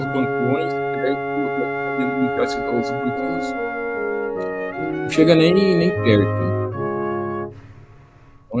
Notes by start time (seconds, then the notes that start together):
0.00 C#3 C#4 G#4 F5
2.35 C#4
3.16 C4
3.55 A#3 A#4
3.94 G#3
4.34 F#3 D#5
4.72 D#3 F#4 F5
4.92 F#5
5.13 G#3 G#4 D#5
5.94 G#2 C4
6.36 F#4
6.71 C#3 G#3 F4 C#5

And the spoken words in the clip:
os bancões perto da economia mundial. Os banquinhos não chega nem, nem perto. Né? Então